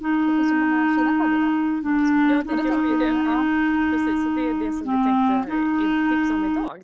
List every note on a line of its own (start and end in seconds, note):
0.00 1.82 D#4
1.82 2.42 D4
2.45 4.84 D#4
4.84 5.44 C4
5.46 6.67 D#4